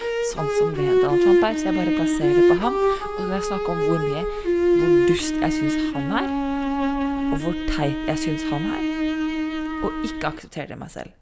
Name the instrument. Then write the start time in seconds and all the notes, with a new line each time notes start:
viola
0.00 A#4
0.36 G#4
0.75 F#4
1.09 F4
1.48 D#4
2.21 F4
2.62 G4
3.00 G#4
4.44 F4
5.19 D#4
5.93 C#4
7.39 D#4